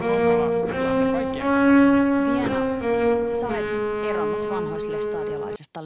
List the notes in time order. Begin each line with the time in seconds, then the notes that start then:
0.00 A#3
0.72 C4
1.39 C#4
2.46 C4
2.81 A#3
3.49 G#3